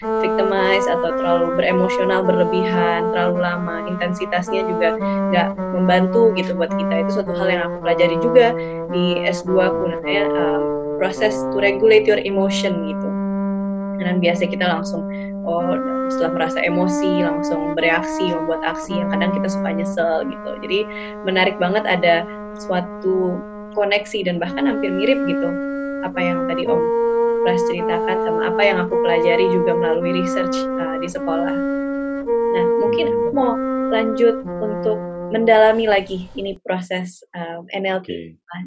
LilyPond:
\new Staff \with { instrumentName = "bassoon" } { \time 4/4 \tempo 4 = 54 a8 b8 c'8 b8 a4 gis4 | a8 g8 fis4 g8 f8 e4 | f8 e8 d4 c4 g4~ | g2 c'4 d'4 |
dis'4 g4 gis2~ | gis2 cis'4. c'8 | ais4 a4 ais4 c'4 | cis'4 ais4 c'4 f4 | }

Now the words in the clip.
victimize atau terlalu beremosional berlebihan terlalu lama. Intensitasnya juga nggak membantu gitu buat kita. Itu suatu hal yang aku pelajari juga di S2 aku hmm. namanya um, proses to regulate your emotion gitu. Karena biasa kita langsung oh setelah merasa emosi langsung bereaksi membuat aksi yang kadang kita suka nyesel gitu jadi menarik banget ada suatu koneksi dan bahkan hampir mirip gitu apa yang tadi Om Pras ceritakan sama apa yang aku pelajari juga melalui research uh, di sekolah. Nah, mungkin aku hmm. mau lanjut untuk mendalami lagi ini proses um, NLP, okay.